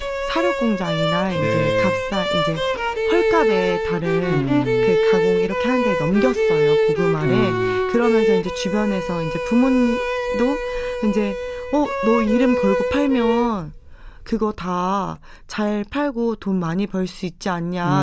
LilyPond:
\new Staff \with { instrumentName = "violin" } { \time 4/4 \tempo 4 = 142 cis''2 d''4 c''4~ | c''4 d''4 c''8 ais'8 a'4~ | a'4. g'8 fis'8 d'8 a'4~ | a'4 b'4. g'8 a'4~ |
a'8 g'8 fis'2 a'4 | b'1~ | b'1 | cis''4 b'2 ais'4 | }